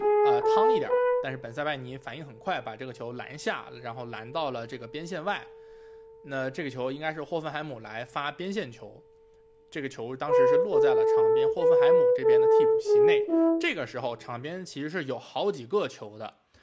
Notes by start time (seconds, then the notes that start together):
0.00 G#4
0.42 A4
0.88 B4
1.27 A4
10.27 B4
10.71 A4
11.57 B4
12.21 A4
12.85 G#4
13.27 E4